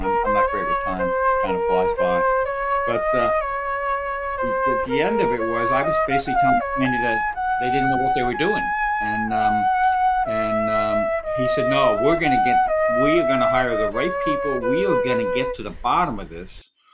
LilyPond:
\new Staff \with { instrumentName = "flute" } { \time 4/4 \tempo 4 = 123 ais'8 c''8 cis''4 c''4 ais'4 | c''4 cis''4 dis''4 cis''4~ | cis''4 c''4 ais'4 cis''4 | dis''8 f''16 fis''16 f''8 cis''8 gis''4 fis''4~ |
fis''4 gis''2 fis''4~ | fis''4 e''2 dis''4~ | dis''8 e''8 fis''4 dis''4 e''4 | dis''8 cis''4. b'2 | }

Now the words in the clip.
I'm, I'm not great with time; it kind of flies by. But uh, the, the end of it was I was basically telling Sandy that they didn't know what they were doing, and um, and um, he said, "No, we're going to get. We are going to hire the right people. We are going to get to the bottom of this.